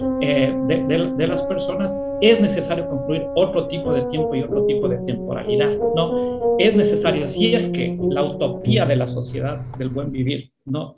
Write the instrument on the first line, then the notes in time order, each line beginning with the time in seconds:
tuba
0.00 C4
1.29 C#4
3.85 B3
4.16 A#3
4.50 G#3
4.81 F#3
5.45 G#3
5.80 A#3
6.09 B3
6.40 A#3
6.71 G#3
7.05 F#3
7.35 F3
8.00 F#3
8.65 B2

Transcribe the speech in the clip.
Eh, de, de, de, las personas, es necesario construir otro tipo de tiempo y otro tipo de temporalidad, ¿no? Es necesario, si es que la utopía de la sociedad del buen vivir, ¿no?